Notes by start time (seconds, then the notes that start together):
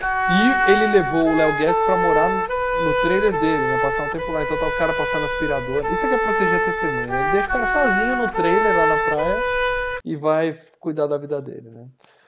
0.00 F#4
1.25 G#4
1.66 A4
2.48 B4
3.31 A4
4.17 B4
5.82 A4
7.08 G4
7.48 F#4
8.33 A4
9.17 B4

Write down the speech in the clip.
E ele levou o Léo Guedes pra morar no- no trailer dele, né? Passar um tempo lá. Então tá o cara passando aspirador. Isso aqui é proteger a testemunha, né? Ele deixa o cara sozinho no trailer lá na praia e vai cuidar da vida dele, né?